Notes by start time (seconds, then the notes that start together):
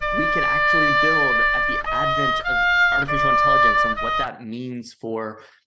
0.00 D5
1.84 D#5
2.44 F5
3.07 D5
3.96 D#5